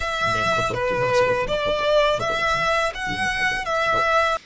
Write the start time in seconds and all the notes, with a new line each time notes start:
0.00 E5
0.73 B4
1.47 D5
2.19 E5
2.94 F#5
3.65 E5